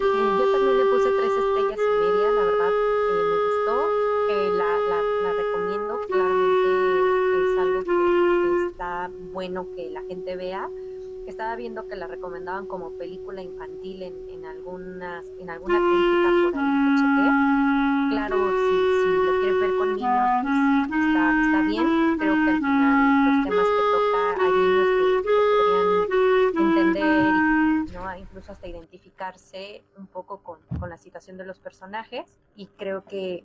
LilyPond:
\new Staff \with { instrumentName = "clarinet" } { \time 4/4 \tempo 4 = 69 g'2 gis'2~ | gis'2. fis'4~ | fis'4 f'4 fis'2~ | fis'1~ |
fis'2 f'4 cis'4~ | cis'4 fis'2 b8 cis'8 | dis'4 e'8 dis'8 cis'4 gis'4 | fis'4 gis'4 fis'8 e'8 dis'4 | }